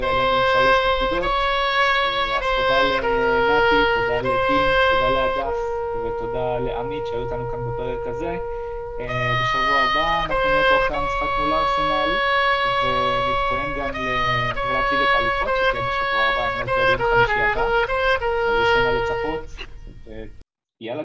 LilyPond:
\new Staff \with { instrumentName = "oboe" } { \time 4/4 \tempo 4 = 99 c''2 cis''2 | c''4 ais'2 c''4~ | c''4 ais'2.~ | ais'2. dis''4~ |
dis''4 c''4 cis''2~ | cis''2. dis''4 | cis''4. c''8 cis''4. c''8 | ais'8 gis'8 ais'8 c''8 ais'2 | }